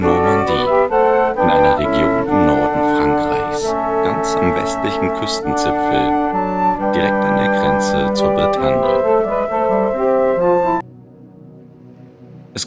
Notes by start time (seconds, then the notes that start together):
0.00 D4 F#4 A4 D5
0.22 C#4
0.45 B3 B4
0.65 G4 E5
0.87 A3 A4 C5 F#5
1.34 B3 D4 B4 G5
1.77 C#4 E4 A4 E5
2.25 D4 F#5
2.71 D3
3.61 A3 C#4 E5
5.42 D4 F#5
6.32 F#3 A5
6.77 G3 B4 G5
8.13 G4 D5
8.54 C4 C5 E5
8.80 B3
9.02 A3 A4
9.24 G#3 B4 D5
9.48 A3 A4 C5
9.68 G3
9.92 C4 G4
10.35 F3 F4 A5
10.61 E4